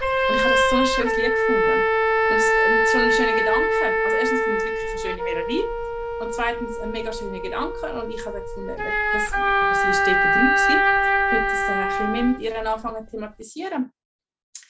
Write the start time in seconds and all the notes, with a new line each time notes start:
0.00 C5
1.05 A4
5.17 A#4
8.76 G#4
9.32 G4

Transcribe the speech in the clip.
Und ich habe das so ein schönes Lied gefunden. Und es ist schon ein schöner Gedanke. Also erstens finde ich es wirklich eine schöne Melodie. Und zweitens ein mega schöner Gedanke. Und ich habe gefunden, dass, sie war dort drin gewesen. Ich will das ein bisschen mehr mit ihr anfangen zu thematisieren.